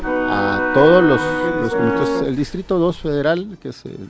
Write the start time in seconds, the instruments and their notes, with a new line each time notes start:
0.00 bassoon B2, clarinet D#4, oboe F#4, flute B4
1.16 bassoon B3
1.68 bassoon A#3, clarinet C#4, flute C#5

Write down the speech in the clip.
a todos los, ¿Tú en qué los comités, el distrito 2 federal, que es el,